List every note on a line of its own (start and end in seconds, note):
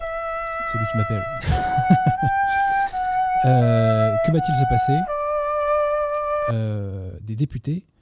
0.00 1.44 E5
1.48 2.16 F#5
2.16 2.88 G5
2.90 3.60 F#5
3.60 4.33 E5
4.34 5.07 F#5
5.07 6.51 D5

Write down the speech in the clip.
C'est lui qui m'appelle. Euh, que va-t-il se passer? Euh, Des députés